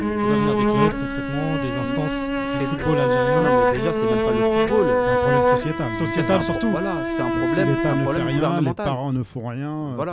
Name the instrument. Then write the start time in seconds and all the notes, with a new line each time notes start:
cello
0.00 G#3
0.91 C#4
2.81 B3
3.76 A3
4.68 B3
5.60 E4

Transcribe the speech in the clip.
Des, Ça doit venir des clubs, concrètement, des instances du football algérien. Non, mais déjà, c'est même pas le football. C'est un problème sociétal. Sociétal. Surtout. Voilà, c'est un si problème. C'est l'État ne fait rien, les parents ne font rien, euh, Voilà.